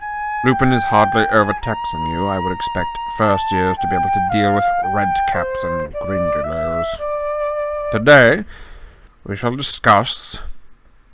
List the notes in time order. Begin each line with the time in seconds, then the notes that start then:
0.00 G#5
0.52 G5
1.32 G#5
1.61 A#5
3.22 A5
3.76 G5
4.29 F5
4.82 G5
5.33 C5
5.93 D5
6.43 E5
6.98 D5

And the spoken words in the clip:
Lupin is hardly overtaxing you. I would expect first years to be able to deal with red caps and grindylows. Today, we shall discuss.